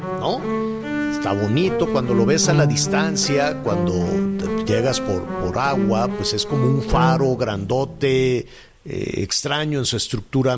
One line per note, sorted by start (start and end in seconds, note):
0.00 0.41 F#3
0.42 0.82 A3
0.82 1.63 D4
1.66 1.84 A#3
1.84 2.04 A3
2.05 2.44 G3
2.44 2.83 D3
2.83 3.24 G3
3.24 3.65 C4
3.69 4.04 F3
4.04 4.45 G3
4.46 4.67 A3
4.67 4.87 B3
4.89 5.26 C4
5.26 5.67 F#3
5.69 6.08 G3
6.08 6.49 G#3
6.49 6.89 A3
6.91 7.32 E3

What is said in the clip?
¿no? Está bonito cuando lo ves a la distancia, cuando llegas por, por agua, pues es como un faro grandote, eh, extraño en su estructura